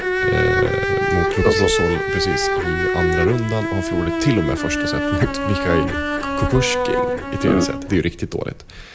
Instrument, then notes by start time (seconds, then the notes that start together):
cello
0.00 F#4
0.67 G4
1.33 A4
1.95 G4
2.63 F#4
3.31 E4
4.56 D4
5.24 C#4
5.91 D4
6.21 C#4
6.51 B3
7.20 C#4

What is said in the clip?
eh, mot Lukas Rosol. Precis i andra rundan och han förlorade till och med första set mot Mikhail Kukushkin i tredje Mm. set. Det är ju riktigt dåligt.